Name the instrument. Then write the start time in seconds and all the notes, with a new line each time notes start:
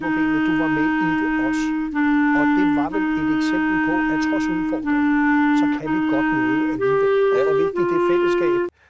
clarinet
0.00 D#4
1.91 D4
2.89 D#4
4.82 D4
5.83 D#4
6.77 G4
7.72 F4